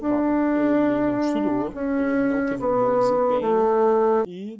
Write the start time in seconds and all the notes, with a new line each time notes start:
0.00 D4
1.74 C#4
2.59 B3
3.40 A3